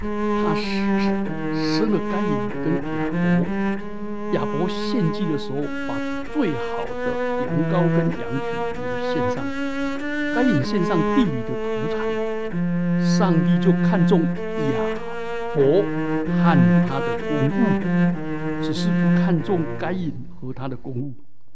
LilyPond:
\new Staff \with { instrumentName = "cello" } { \time 4/4 \tempo 4 = 96 gis4 g4 dis4 gis4 | cis8 dis8 f8 g8 gis2~ | gis4 cis'4 ais4 b4 | e4 ais4 b4 cis'4 |
d'4 gis4 a2 | f2. a4 | ais4 dis4 f4 ais8 a8 | g8 f8 dis4 f4 ais,4 | }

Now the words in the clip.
他生生了该隐跟亚伯。亚伯献祭的时候，把最好的羊羔跟羊脂油献上。该隐献上地里的土产，上帝就看中亚伯和他的公物，只是不看重该隐和他的公务。